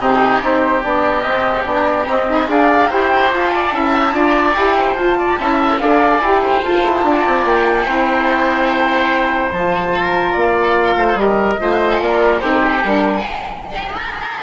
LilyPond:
<<
  \new Staff \with { instrumentName = "flute" } { \time 4/4 \tempo 4 = 145 g'4 c''4 d''4 dis''4 | d''4 dis''4 f''4 g''4 | a''2. g''4 | a''2 f''4 g''4 |
a''2 g''2~ | g''2. a''4~ | a''4 f''2 dis''4~ | dis''4 d''4 c''4 ais'4 | }
  \new Staff \with { instrumentName = "oboe" } { \time 4/4 dis'4 g'2.~ | g'2 d''4 c''4~ | c''8 d''8 e''4 d''4. c''8~ | c''8 d''8 e''4 d''4. c''8~ |
c''4 d''2 c''4~ | c''1~ | c''4 d''4. c''8 ais'4 | c''4 ais'4 g'2 | }
  \new Staff \with { instrumentName = "saxophone" } { \time 4/4 c'4 dis'4 d'4 c'4 | d'4 c'8 dis'8 gis'4 g'4 | f'4 e'4 f'4 g'4 | f'4 e'4 a'4 g'4 |
f'2. e'4~ | e'2. f'4~ | f'2. g'4 | f'2 dis'4 d'4 | }
  \new Staff \with { instrumentName = "bassoon" } { \time 4/4 c4 c'4 b4 c'4 | b4 c'4 d'4 e'4 | f'4 cis'4 d'4 e'4 | f'4 cis'4 d'4 e'4 |
f'8 e'8 d'8 c'8 ais4 c'4~ | c'2. f4~ | f4 ais4. a8 g4 | a4 ais4 c'4 g4 | }
>>